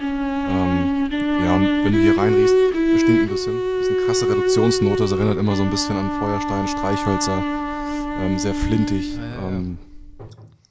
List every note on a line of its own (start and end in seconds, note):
0.00 1.09 C#4
1.10 1.92 D4
1.92 2.16 E4
2.16 2.71 F#4
2.73 3.27 E4
3.27 5.45 F#4
5.48 9.30 D4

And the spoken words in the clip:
Ähm, ja, und wenn du hier reinriechst, er stinkt ein bisschen. Das ist eine krasse Reduktionsnote. Das erinnert immer so ein bisschen an Feuerstein, Streichhölzer. Ähm, sehr flintig. Ah, ja, ja. ähm,